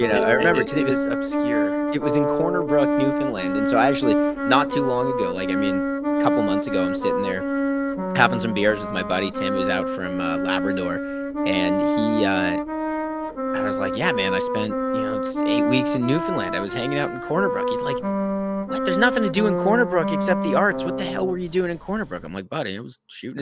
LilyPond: \new Staff \with { instrumentName = "bassoon" } { \time 4/4 \tempo 4 = 90 a4 cis'4 d'4 d4 | d'4 cis'4 d'8 cis'8 b4 | cis'4 d'4 cis'8 b8 cis'4 | fis4 gis4 c'4 cis'4~ |
cis'4 d'2 dis'4 | c'4 b4 c'4 d'4 | e'4 f'4 b4 g4 | c'4 f4 g4 c4 | }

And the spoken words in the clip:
You know, I remember 'cause it it was- was obscure. It was in Corner Brook, Newfoundland, and so I actually not too long ago, like I mean, a couple months ago, I'm sitting there having some beers with my buddy Tim, who's out from uh, Labrador, and he, uh, I was like, "Yeah, man, I spent you know eight weeks in Newfoundland. I was hanging out in Corner Brook." He's like, "What? There's nothing to do in Corner Brook except the arts. What the hell were you doing in Corner Brook?" I'm like, "Buddy, I was shooting